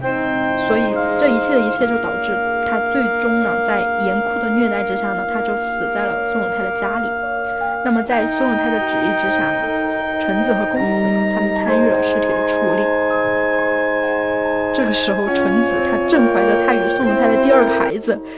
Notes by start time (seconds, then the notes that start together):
0.00 C4 D#4 C5 G5
0.89 G#3 F5
1.79 A#3 D4 A#4
8.07 D#4 G5
10.75 G3 A#5
11.64 G#3 C5 G#5
15.24 C#4 F4 C#5
15.69 C4
16.13 A#3 G5
17.03 C4 E4 C5
17.48 A#4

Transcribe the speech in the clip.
所以这一切的一切就导致他最终呢，在严酷的虐待之下呢，他就死在了孙永泰的家里。那么在孙永泰的旨意之下呢，纯子和公子呢，他们参与了尸体的处理。这个时候，纯子她正怀着她与宋永泰的第二个孩子，